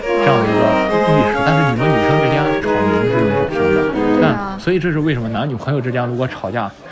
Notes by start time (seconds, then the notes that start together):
0.00 A#3 F4 A#4 C#5
0.44 C4 D#4 G#4 D#5
0.68 A#4
0.88 G#3 G#4 C5
1.32 C#4 C#5 F5
1.76 D#4 G4 A#4 D#5
2.18 D#3
2.41 C#5
2.61 G#3 D#4 G#4 B4
2.85 A#4
3.06 C#3 E4 B4
3.26 C#4
3.48 D#3 A#3 G4 A#4
3.72 B3
3.86 C#4
3.93 G#2 B3 D#4 G#4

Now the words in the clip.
这样的一个意识。但是你们女生之间吵，你们是认为是平等，但所以这是为什么男女朋友之间如果吵架，